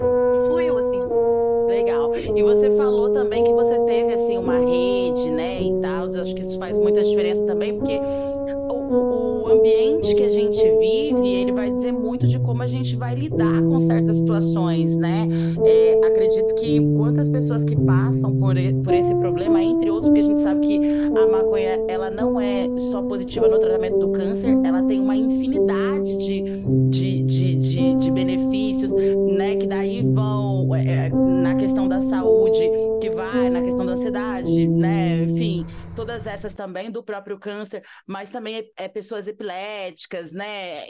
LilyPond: \new Staff \with { instrumentName = "tuba" } { \time 4/4 \tempo 4 = 54 b4 ais4 gis4 ais4 | b4 fis4 gis4 cis'4 | b8 a8 gis8 a8 b4 b,4 | e2 a4 d4 |
c4 f'8 e'8 d'4 a4 | b4 a8 g8 c'4 g4 | c4 c'4 g4 c4 | c'4 a4 b4 e4 | }